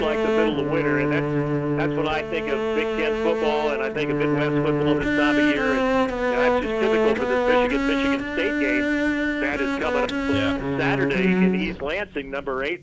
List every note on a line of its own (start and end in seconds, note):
0.00 0.52 A3
0.52 2.09 D3
2.09 3.95 A3
3.96 5.02 D3
5.03 5.56 D4
5.56 6.09 C4
6.09 6.62 B3
6.63 7.16 A3
7.18 7.70 B3
7.70 8.19 C#4
8.19 9.52 D4
9.55 9.81 C#4
9.82 10.09 B3
10.09 10.59 C#4
10.59 11.12 C#3
11.13 11.66 F#3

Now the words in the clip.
like the middle of winter. And that's that's when I think of Big Ten football, and I think of Midwest football this time of year, and you know that's just typical for this Michigan Michigan State game that is coming up Yeah. Saturday in East Lansing, number eight